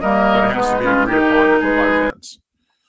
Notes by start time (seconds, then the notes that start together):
0.00 G3 A#3 A#4 D#5
0.52 G#3 B3 D#4 B4
0.82 C#4 F4
1.06 D#3 D#4 G4 A#4
1.60 G#3 G#4 B4